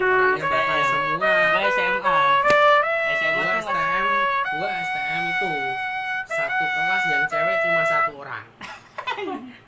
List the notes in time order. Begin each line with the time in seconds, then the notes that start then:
0.00 F#4
0.41 C#5
1.20 D#5
1.62 B4
2.03 C#5
2.43 D5
2.82 E5
3.67 C#5
4.44 F#5
6.29 E5
6.48 F#5
7.30 E5